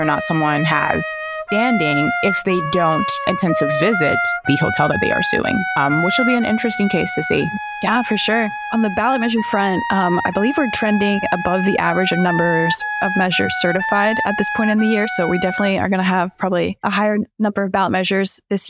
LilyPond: \new Staff \with { instrumentName = "trumpet" } { \time 4/4 \tempo 4 = 122 dis''2. f''4~ | f''4 cis''2 dis''4 | f''4 fis''4 gis''4 fis''4 | f''4 fis''2 gis''4~ |
gis''2. ais''4~ | ais''4 gis''2. | fis''4 a''4 gis''4 fis''4 | a''4 gis''4 fis''2 | }